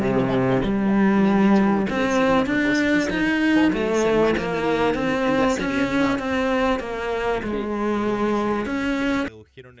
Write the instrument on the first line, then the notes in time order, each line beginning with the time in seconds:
cello
0.00 C3
0.63 G3
1.89 C4
2.45 D4
3.10 D#4
3.73 A3
4.37 A#3
4.94 C4
5.59 C#4
6.19 C4
6.79 A#3
7.43 G#3
8.65 C#4